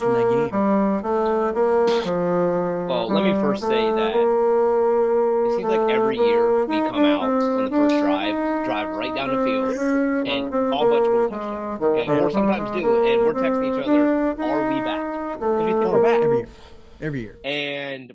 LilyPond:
\new Staff \with { instrumentName = "bassoon" } { \time 4/4 \tempo 4 = 117 ais4 g4 a4 ais4 | f2 g4 a4 | ais2. a4 | ais4 dis'8 d'8 c'4 d'4 |
dis'2 c'4 cis'4 | cis8 c'8 ais4 gis4 dis8 d8 | g8 gis8 ais4 c'4 d'4 | dis'2 a4 ais4 | }